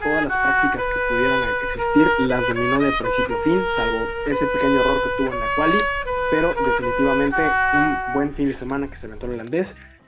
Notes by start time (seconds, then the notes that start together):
0.00 G#4
0.28 F#4
0.77 B4
1.77 A#4
2.28 B4
2.54 C#5
2.79 D#5
3.03 B4
3.28 A#4
4.31 B4
5.30 C#5
6.05 B4
6.55 A#4
6.81 B4
7.30 F#4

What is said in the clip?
todas las prácticas que pudieron existir, las dominó de principio a fin, salvo ese pequeño error que tuvo en la quali, pero definitivamente un buen fin de semana que se aventó el holandés,